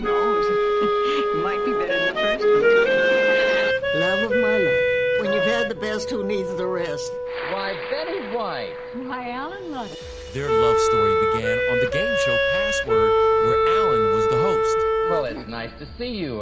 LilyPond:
\new Staff \with { instrumentName = "clarinet" } { \time 4/4 \tempo 4 = 126 gis'1 | cis''8 dis''8 gis'8 ais'8 c''2 | cis''4 b'2 cis''4 | b'1~ |
b'1~ | b'2 a'2 | b'4 cis''2 a'4~ | a'1 | }